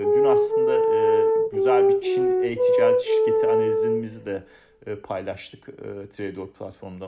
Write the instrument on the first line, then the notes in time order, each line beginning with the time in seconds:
horn
0.00 G#4
0.49 A4
1.52 G4
2.02 F#4
2.56 B4
3.05 A4